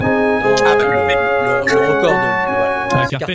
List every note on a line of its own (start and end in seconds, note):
0.00 0.42 C4
0.00 0.43 D#4
0.00 0.41 G#4
0.00 0.81 G#5
0.41 0.83 G#3
0.41 1.64 G#4
0.41 0.82 C5
0.81 1.66 C#4
0.81 3.10 C#5
0.81 1.64 F5
1.64 1.87 A3
1.64 2.06 C#4
1.64 2.07 F#5
1.87 2.07 G#3
2.07 2.47 F#3
2.07 2.88 F#4
2.07 2.46 A5
2.46 3.09 C#4
2.46 3.08 G#5
2.88 3.09 F4